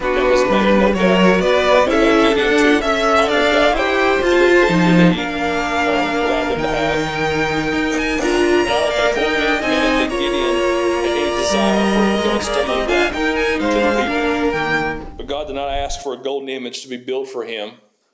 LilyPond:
<<
  \new Staff \with { instrumentName = "violin" } { \time 4/4 \tempo 4 = 128 b'2 cis''4 d''4 | e''4 fis''4 e''4 f''4 | g''4 a''2 f''4~ | f''2 g''2~ |
g''4 gis''8 ais''4. f''8 g''8~ | g''8 gis''4 ais''2~ ais''8~ | ais''2.~ ais''8 gis''8 | g''8 gis''8 f''2 g''4 | }
  \new Staff \with { instrumentName = "violin" } { \time 4/4 fis'4 b'4 ais'4 b'4 | a'2 e''4 d''4 | c''2. ais'4~ | ais'1~ |
ais'2~ ais'8 d''4 dis''8~ | dis''4. cis''2 d''8~ | d''4 dis''4. d''8 dis''8 f''8 | ais'4 c''4 ais'2 | }
  \new Staff \with { instrumentName = "viola" } { \time 4/4 d'2 fis'2 | e'4 d'4 a'2 | g'4 f'4 dis'4 d'4~ | d'2 dis'2~ |
dis'4. f'4 ais'4.~ | ais'8 dis'4 f'2~ f'8~ | f'8 ais'2 gis'8 g'8 f'8 | dis'4. d'16 c'16 d'4 ais4 | }
  \new Staff \with { instrumentName = "cello" } { \time 4/4 b4 g4 fis4 b4 | cis'4 d'4 cis'4 d'4 | e'4 f'4 f4 ais4~ | ais2 dis2~ |
dis8 dis'4 d'4 ais4 dis'8 | d'8 c'4 ais2~ ais8~ | ais8 g4. gis8 ais8 c'8 d'8 | dis'4 gis4 ais4 dis4 | }
>>